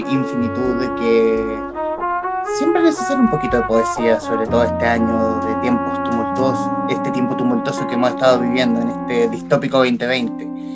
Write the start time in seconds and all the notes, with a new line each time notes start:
0.00 C#4
1.73 D#4
2.00 F4
2.22 F#4
2.45 G#4
2.97 F#4
3.72 F4
3.98 D#4
4.21 C#4
4.47 D#4
4.95 C#4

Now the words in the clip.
infinitud, que siempre es necesario un poquito de poesía, sobre todo este año de tiempos tumultuosos, este tiempo tumultuoso que hemos estado viviendo en este distópico 2020.